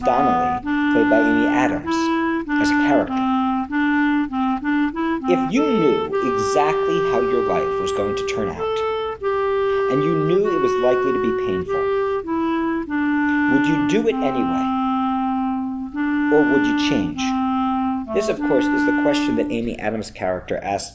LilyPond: \new Staff \with { instrumentName = "clarinet" } { \time 4/4 \tempo 4 = 98 b4 d'2 e'4 | d'4 c'4 d'4 c'8 d'8 | e'8 c'8 a'4 g'2~ | g'2 a'4 g'4~ |
g'4 fis'2 g'4 | e'4 d'2 c'4~ | c'2 d'2 | c'4. a8 d'2 | }